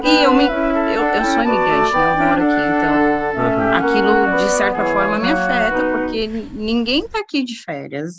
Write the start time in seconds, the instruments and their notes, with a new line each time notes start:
0.00 bassoon B3, clarinet D4, oboe B4, flute G5
0.24 flute F#5
0.48 bassoon C#4, clarinet E4, flute E5
0.74 oboe A4
0.96 clarinet D4, bassoon D4, flute F#5
1.19 bassoon C#4, clarinet E4, flute G5
1.43 bassoon B3, clarinet F#4, oboe D5, flute A5
1.68 bassoon A3
1.90 bassoon B3, clarinet B3, flute G5
2.14 bassoon C#4, clarinet D4
2.38 bassoon D4, oboe A4, flute F#5
2.86 bassoon D3
3.31 bassoon A3, clarinet C#4, flute E5
3.58 oboe G4
3.78 bassoon A#3, oboe F#4, flute F#5
4.26 bassoon B3, flute D5
4.52 clarinet B3
4.73 bassoon E3, oboe G#4, flute C#5
4.96 clarinet A#3
5.11 clarinet G#3
5.20 bassoon F#3, clarinet A#3, oboe F#4
5.68 bassoon B2, clarinet D#4, flute B4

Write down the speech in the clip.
E eu, me, eu, eu sou imigrante, né? Eu moro aqui, então uhum. aquilo, de certa forma, me afeta, porque ninguém está aqui de férias.